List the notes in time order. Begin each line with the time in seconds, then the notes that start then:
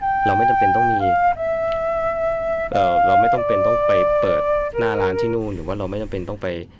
0.00 G5
0.99 F5
1.35 E5
2.71 F5
3.36 D5
4.73 A#4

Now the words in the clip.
เราไม่จำเป็นต้องมีเออเราไม่ต้องเป็นต้องไปเปิดหน้าร้านที่นู่น หรือว่าเราไม่จำเป็นต้องไป